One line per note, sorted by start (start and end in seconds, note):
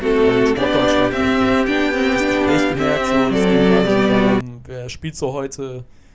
0.00 0.55 A3
0.00 0.56 C4
0.00 0.56 F#4
0.00 0.56 A4
0.56 1.11 B3
0.56 1.13 D4
0.56 3.31 G4
0.56 1.11 D5
1.11 1.66 C4
1.11 1.68 C4
1.11 1.65 E5
1.65 2.77 B3
1.65 1.93 D4
1.65 2.47 G5
1.93 2.19 C4
2.19 2.74 D4
2.47 2.74 F5
2.77 3.85 C4
2.77 3.30 C4
2.77 3.31 E5
3.30 3.85 F#3
3.30 3.86 A4
3.30 4.41 D5
3.85 4.41 G3
3.85 4.40 B3
3.85 4.13 G4
4.15 4.41 F#4